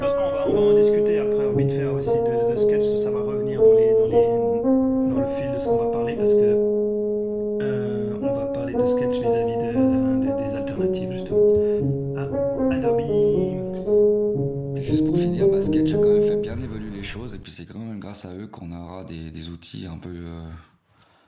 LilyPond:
\new Staff \with { instrumentName = "tuba" } { \time 4/4 \tempo 4 = 117 cis'4 gis2 cis4 | ais4 gis2 a4 | ais4 c'4 cis'4 ais4 | gis1 |
cis'4 b4 ais4 c'4 | cis'4 fis4 gis4 cis4 | cis'8 c'8 ais8 gis8 fis4 gis4 | cis4 dis8 f8 g8 dis8 gis4 | }